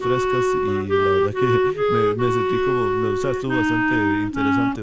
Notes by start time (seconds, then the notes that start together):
0.00 F#4
0.87 G4
1.31 F#4
1.74 G#4
2.15 F#4
3.46 D#4
4.31 C#4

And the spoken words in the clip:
frescas y la verdad que me, me sentí como, o sea, estuvo bastante interesante,